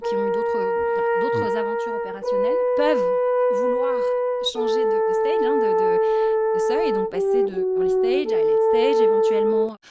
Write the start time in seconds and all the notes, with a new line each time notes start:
0.01 A#4
2.22 B4
4.55 A4
7.13 G4
7.52 F#4
8.24 A4